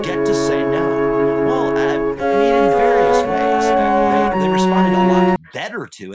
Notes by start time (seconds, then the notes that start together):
0.00 C#3 E4 G#4 C#5
2.18 C#4 G#4 C#5 F5
2.72 B3
3.24 A3 C#4 F#5
3.77 G#3
4.31 F#3 F#4 A#5
4.85 F4